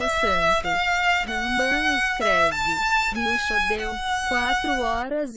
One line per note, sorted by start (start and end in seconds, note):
0.00 0.62 E5
0.63 1.26 F5
1.27 2.20 F#5
2.20 2.51 E5
2.51 3.14 A5
3.14 3.77 G#5
3.78 5.03 F#5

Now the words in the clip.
o santo. Ramban escreve, Rio Chodeu, 4 horas